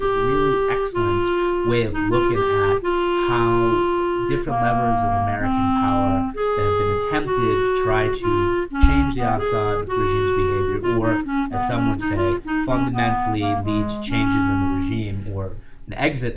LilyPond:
\new Staff \with { instrumentName = "clarinet" } { \time 4/4 \tempo 4 = 128 g'2 f'2 | dis'8 f'8 g'4 f'2~ | f'4. ais2 c'8~ | c'4. gis'2 fis'8~ |
fis'4. f'4 cis'4 b8 | gis'4 fis'2 f'8 dis'8 | cis'8 b8 cis'8 dis'8 f'8 dis'8 cis'8 b8~ | b8 ais8 gis4 cis'2 | }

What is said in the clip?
this really excellent way of looking at how different levers of American power that have been attempted to try to change the Assad regime's behavior, or as some would say, fundamentally lead to changes in the regime or an exit